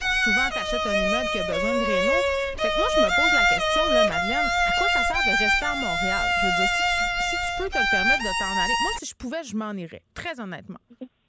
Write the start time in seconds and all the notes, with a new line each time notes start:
0.00 F#5
0.50 D#5
1.52 C#5
2.58 D#5
3.08 F5
3.58 D#5
4.11 F5
5.14 G5
5.61 F5
7.72 G5
8.19 A#5